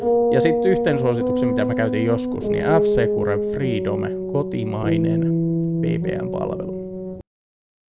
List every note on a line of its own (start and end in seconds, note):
0.00 1.18 A#3
1.18 2.38 B3
2.42 3.60 G#3
3.60 4.80 F#3
4.82 6.01 E3
6.01 7.21 F#3